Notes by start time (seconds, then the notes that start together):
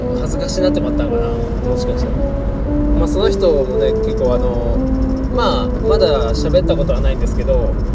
0.00 B3
0.32 C#4
0.55 D4
1.07 A#3
1.61 B3
2.15 C#4
2.64 D4
3.19 G3
3.71 A3
4.24 B3
4.74 C4
5.31 B3
5.81 A3
6.33 D3
6.61 E3